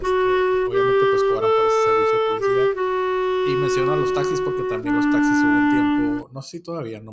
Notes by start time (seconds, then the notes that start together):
0.01 F#4
0.70 G4
1.38 A4
2.39 G4
2.74 F#4
4.83 D4